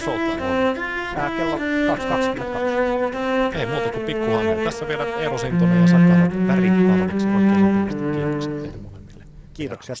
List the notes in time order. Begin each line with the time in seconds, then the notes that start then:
0.00 E4
0.38 C4
0.76 F4
1.19 E4
1.57 D4
1.97 C4
2.37 B3
3.13 C4
3.54 A#3
3.93 A3
4.70 A#3
5.51 F3
6.29 F#3
7.09 G3
7.89 D3